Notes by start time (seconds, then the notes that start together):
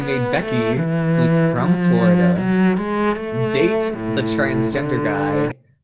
0.00 B3
0.41 A3
0.76 E3
1.57 F3
2.37 F#3
2.77 G#3
3.16 A3
3.94 A2
4.72 D3